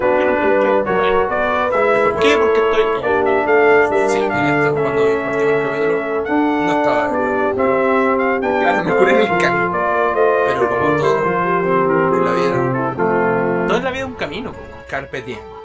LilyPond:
<<
  \new Staff \with { instrumentName = "trumpet" } { \time 4/4 \tempo 4 = 139 b'2 cis''4 d''4 | e''4 cis''2 d''8 e''8 | f''4 e''8 f''16 g''16 f''4 e''4~ | e''2~ e''8 fis''4.~ |
fis''8 d''4 e''4. f''8 g''8~ | g''8 f''2 d''4 dis''8~ | dis''8 d''4 c''2 ais'8 | gis'4 g'8 a'8 f'2 | }
  \new Staff \with { instrumentName = "horn" } { \time 4/4 fis'4 b'4 ais'4 b'4~ | b'4 a'2 g'4 | a'4 ais'4 a'2~ | a'1~ |
a'8 g'2.~ g'8~ | g'8 c''4 ais'8 a'8 ais'4 c''8~ | c''8 ais'2 g'4.~ | g'8 f'4 e'8 c'2 | }
  \new Staff \with { instrumentName = "trombone" } { \time 4/4 d'2 fis'2 | e'2. d'4~ | d'2. cis'4~ | cis'2~ cis'8 d'4.~ |
d'4. c'2 d'8~ | d'8 c'4 f'2~ f'8~ | f'4. e'8 f'4 c'4~ | c'2 a2 | }
  \new Staff \with { instrumentName = "tuba" } { \time 4/4 b4 g4 fis4 b4 | gis4 a2 ais4 | a4 g4 d4 a4~ | a2~ a8 d'4.~ |
d'8 b4 c'2 b8~ | b8 a8 g8 f4 ais4 a8~ | a8 ais8 d8 g8 f4. e8 | f4 c4 f2 | }
>>